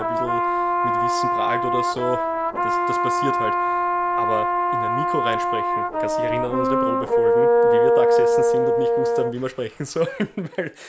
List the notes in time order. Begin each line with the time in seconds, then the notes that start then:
0.00 E4
0.26 F4
1.97 E4
2.55 F4
5.92 D#4
6.50 C4
7.08 A#3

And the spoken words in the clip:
ein bisschen mit Wissen prahlt oder so. Das, das passiert halt. Aber in ein Mikro reinsprechen, kannst dich erinnern an unsere Probefolgen, wie wir da gesessen sind und nicht gewusst haben, wie wir sprechen sollen, weil,